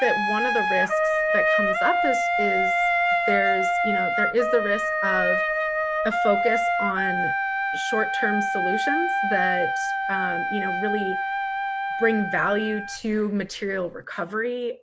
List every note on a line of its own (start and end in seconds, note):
0.00 0.87 G#5
0.89 1.74 D#5
1.74 4.35 F5
4.38 6.10 D#5
6.10 6.94 F5
6.94 13.03 G5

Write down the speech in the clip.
that one of the risks that comes up is is there's you know there is the risk of a focus on short-term solutions that um, you know really bring value to material recovery